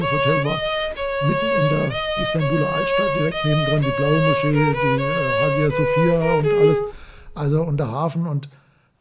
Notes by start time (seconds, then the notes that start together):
0.00 C#5
0.44 D#5
0.96 C#5
1.90 D#5
2.39 C#5
3.31 D#5
3.81 C#5
4.53 A#4
4.73 B4
4.97 C#5
5.69 B4
6.21 A#4
6.43 G#4